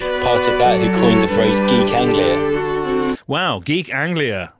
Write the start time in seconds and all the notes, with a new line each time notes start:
0.00 B3 F#4 B4 D5
0.63 F#3 A4
0.95 E4 C#5
1.27 G3 D4 B4
1.58 G4
1.88 D3 A4
2.54 F#4
2.83 C4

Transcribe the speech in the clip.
part of that, who coined the phrase "geek Anglia." Wow, Geek Anglia.